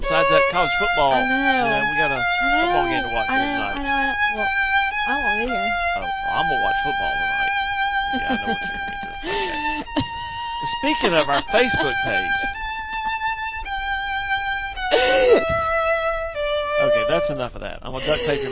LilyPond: \new Staff \with { instrumentName = "violin" } { \time 4/4 \tempo 4 = 110 cis''4 f''4 g''4 gis''4 | f''4 g''2 gis''4 | g''4 gis''4 f''4 g''4~ | g''1~ |
g''4 a''4 ais''2~ | ais''4 g''2 a''4~ | a''4 g''2 fis''4 | e''2 d''2 | }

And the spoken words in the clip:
Besides that, college football. I know. You know, we got a I know. football game to watch I know. here tonight. I know. I know. Well, I won't be here. Oh, well, I'm gonna watch football tonight. Yeah, I know what you're gonna be doing. Okay. Speaking of our Facebook page. Okay, that's enough of that. I'm gonna duct tape your